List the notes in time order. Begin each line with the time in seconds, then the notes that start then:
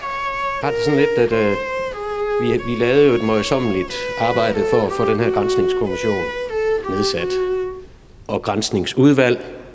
0.00 C#5
0.62 A#4
1.30 C5
1.92 G#4
2.58 C#5
3.89 B4
4.54 A4
4.88 G4
5.19 F#4
5.85 B4
6.49 A4
6.83 G4
7.16 F#4